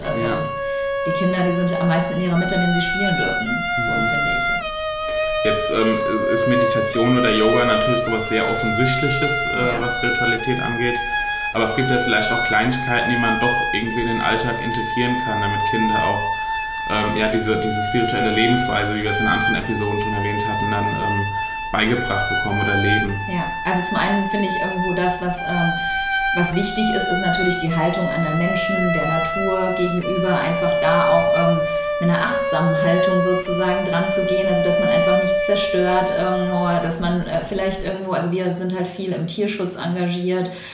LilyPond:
\new Staff \with { instrumentName = "violin" } { \time 4/4 \tempo 4 = 52 cis''2 fis''4 f''4 | dis''4 cis''4 dis''4 f''4~ | f''8 fis''8 gis''4 fis''4 gis''4 | a''2. fis''4~ |
fis''8 g''8 a''2 fis''8 g''8 | a''2 g''4 fis''4 | e''2 d''2 | cis''4 d''2. | }